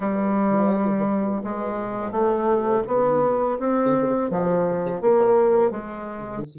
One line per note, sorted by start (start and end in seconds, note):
0.00 1.42 G3
1.43 2.11 G#3
2.11 2.82 A3
2.87 3.58 B3
3.59 4.30 C4
4.30 5.01 F3
5.01 5.70 A#3
5.70 6.42 G#3